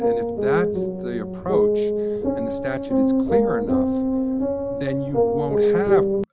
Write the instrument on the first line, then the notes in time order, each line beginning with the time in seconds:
tuba
0.00 A#3
0.37 G#3
0.74 F#3
1.48 G#3
2.24 C#4
2.89 C4
3.30 A#3
3.69 C4
4.39 C#4
5.14 A#3
5.49 G#3
5.86 G3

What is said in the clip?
And if that's the approach and the statute is clear enough, then you won't have